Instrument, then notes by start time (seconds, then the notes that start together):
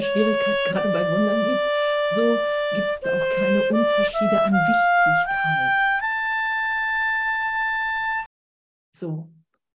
clarinet
0.00 C#5
0.73 D5
3.02 C5
3.72 D5
4.13 E5
4.51 F5
5.25 G5
6.00 A5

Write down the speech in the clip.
Schwierigkeitsgrade bei Wundern gibt, so gibt es da auch keine Unterschiede an Wichtigkeit. So,